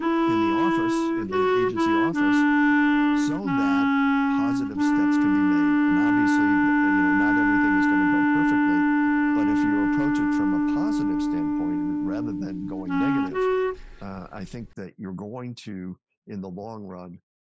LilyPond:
\new Staff \with { instrumentName = "clarinet" } { \time 4/4 \tempo 4 = 140 e'2. fis'4 | e'4 d'2. | cis'2. d'4~ | d'1~ |
d'1~ | d'1~ | d'1~ | d'2 cis'4 fis'4 | }